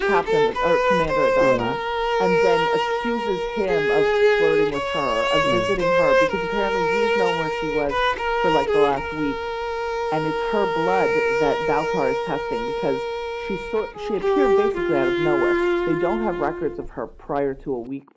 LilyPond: \new Staff \with { instrumentName = "violin" } { \time 4/4 \tempo 4 = 114 g'8 a'8 b'4 c''4 ais'4~ | ais'2. gis'4~ | gis'4 cis''2 c''4 | ais'2. b'8 ais'8~ |
ais'8 gis'8 ais'2.~ | ais'1~ | ais'2~ ais'8 gis'8 g'4 | f'1 | }